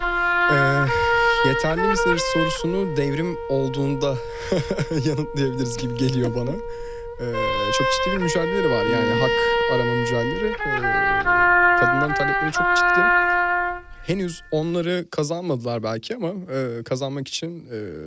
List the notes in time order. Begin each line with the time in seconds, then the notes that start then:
0.00 F4
0.87 A#4
1.76 A4
1.95 A#4
2.16 C5
2.59 A#4
7.32 C5
8.20 A#4
10.58 G#4
10.81 G4
11.24 F4
12.07 G4
12.53 F4